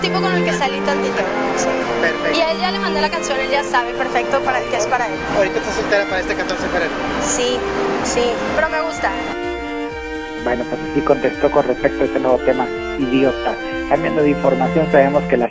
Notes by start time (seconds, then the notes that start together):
0.00 F3 F4 A4 C5
0.60 G3 D4 G4 A#4
1.23 A3 C4 F4 C5
1.84 A#3 D5
2.14 A3 D4
2.45 G3 G4 A#4 D#5
3.08 A3 F4 C5
3.69 A#3 A#4 D5
4.34 A#2
4.95 D#3 D#4 G5
5.59 D#4
5.88 F5
6.21 G5
6.48 D4
6.79 C4 D4 D5
7.11 B3
7.43 C4 D#4 G4
7.73 A#3
8.03 G#3 C5 F5
8.63 A#3 D4 A#4
8.97 C4 D#4
9.27 D4 F4
9.60 A#3 D4
9.88 D#4 G5
10.49 D#3
11.12 D4
11.75 C#4 E4 A4
12.37 D4 F4 F5
12.68 A3
12.99 A#3 D5 G5
13.56 C4 E4 C5
13.94 F5
14.22 F3 A4